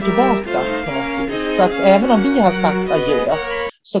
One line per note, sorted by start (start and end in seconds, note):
0.00 0.43 G3
0.00 0.43 G4
0.00 0.45 A#4
0.00 0.42 E5
0.44 0.84 A3
0.44 0.64 F4
0.44 0.84 C5
0.44 1.29 F5
0.64 0.85 D#4
0.84 1.26 A#3
0.84 1.27 C#4
0.84 1.27 A#4
1.27 1.72 C4
1.27 1.70 D#4
1.27 2.00 G#4
1.27 1.70 D#5
1.70 2.44 C#4
1.70 2.01 C#4
1.70 2.02 F5
2.00 2.43 A#3
2.00 2.43 F#4
2.00 2.85 F#5
2.45 2.87 F#3
2.45 3.08 F#4
2.45 2.85 A#4
2.85 3.29 B3
2.85 3.28 B4
2.85 3.28 D#5
3.08 3.29 G#4
3.29 3.70 A#3
3.29 3.70 A#4
3.29 3.70 C#5
3.29 3.49 F#5
3.49 3.70 B5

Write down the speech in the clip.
tillbaka på något vis. Så att även om vi har sagt adjö så